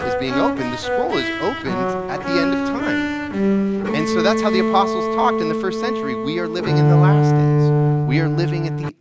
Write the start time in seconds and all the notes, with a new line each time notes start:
0.00 B3
0.29 C#4
0.57 D#4
0.82 B3
1.10 E4
1.66 F#3
2.22 C#4
2.79 D4
3.31 G3
3.87 A3
6.66 D3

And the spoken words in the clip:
is being opened, the scroll is opened at the end of time. And so that's how the apostles talked in the first century. We are living in the last days. We are living at the